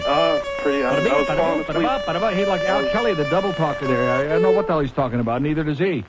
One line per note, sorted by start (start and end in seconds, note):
0.00 0.42 D5
0.42 1.70 C#5
1.71 3.82 D5
3.82 4.24 C#5
4.29 4.71 A4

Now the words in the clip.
Uh, pretty. I, I was falling asleep. He's like Al was- Kelly, the double talker there. I, I don't know what the hell he's talking about. Neither does he.